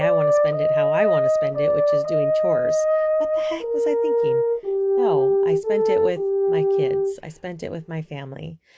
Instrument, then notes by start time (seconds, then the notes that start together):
horn
0.00 D5
0.52 D#5
1.54 D5
2.04 D#5
3.60 A#4
4.63 G4
5.63 A4
6.15 G4